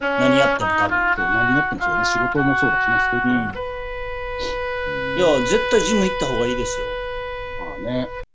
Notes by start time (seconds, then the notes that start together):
0.01 C#4
0.59 D#4
0.89 F4
1.16 F#4
1.79 F4
2.35 F#4
3.54 B4